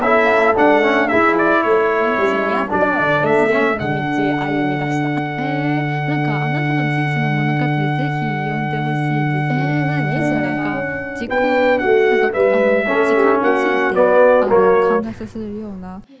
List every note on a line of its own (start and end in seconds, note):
0.00 0.54 C#4
0.00 0.56 E4
0.00 1.09 A4
0.00 0.55 E5
0.56 0.82 D4
0.56 1.11 D4
0.56 1.08 F#5
0.82 1.09 C#4
1.08 2.69 E4
1.08 1.64 E4
1.08 1.63 G#4
1.08 1.34 E5
1.38 1.63 D5
1.63 2.17 A3
1.63 11.27 A4
1.63 2.70 C#5
2.17 2.71 G3
2.69 2.99 F#3
2.69 3.49 D4
2.69 3.25 D5
2.99 3.22 D3
3.22 3.76 A3
3.22 3.79 E5
3.52 3.74 C#4
3.74 12.84 D4
3.74 11.29 F#5
3.80 10.18 D3
10.18 10.71 D4
10.71 11.25 C#4
11.28 11.83 B3
11.28 11.81 B4
11.28 11.78 G5
11.78 12.33 F#4
11.78 12.32 F#5
11.84 12.34 A3
12.33 12.87 G3
12.33 12.86 B4
12.33 13.40 E5
12.86 13.41 A3
12.86 13.93 C#4
12.86 13.14 A4
13.15 13.42 G4
13.41 13.95 A#3
13.41 15.04 F#4
13.41 13.94 F#5
13.93 14.47 B3
13.93 14.49 B3
13.93 14.48 D5
14.48 15.04 F#3
14.48 15.02 A#3
14.48 15.04 C#5